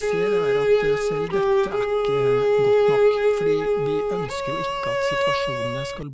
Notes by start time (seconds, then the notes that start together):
0.00 G#4
1.30 G4
1.71 G#4
4.28 C#5